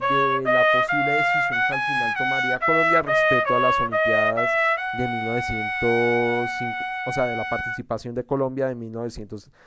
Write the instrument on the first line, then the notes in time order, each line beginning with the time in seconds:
trumpet
0.00 C#5
0.45 D#5
0.88 F5
1.51 F#5
1.72 G#5
2.15 F#5
2.60 E5
3.06 D#5
3.45 C#5
3.91 D#5
4.36 E5
4.77 F#5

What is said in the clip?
la posible decisión que al final tomaría Colombia respecto a las Olimpiadas de 1905, o sea, de la participación de Colombia de 1900,